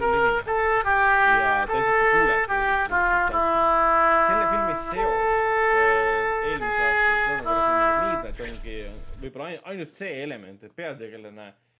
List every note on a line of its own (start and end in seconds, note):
0.00 0.41 A#4
0.46 0.84 A4
0.84 1.66 G4
1.68 2.47 A4
2.47 2.88 G4
2.90 3.31 F4
3.31 4.95 E4
4.95 6.60 A4
6.60 7.42 G#4
7.44 8.26 E4